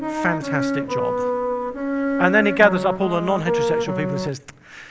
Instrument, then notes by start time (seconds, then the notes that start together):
bassoon
0.00 D#4
0.41 C#4
0.87 B3
1.73 C#4
2.59 F#3
2.98 G#3
3.44 A#3
3.86 F#3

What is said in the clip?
Fantastic job. And then he gathers up all the non heterosexual people and says,